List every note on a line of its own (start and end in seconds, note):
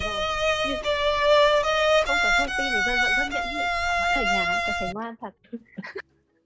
0.00 0.82 D#5
0.84 1.63 D5
1.63 2.04 D#5
2.05 2.47 F5
2.47 3.29 F#5
3.30 4.92 F5